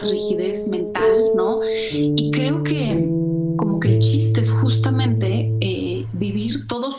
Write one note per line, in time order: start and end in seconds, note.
0.00 0.95 G#3
0.98 1.90 A3
1.90 2.86 D3
2.89 3.84 E3
3.84 5.74 A2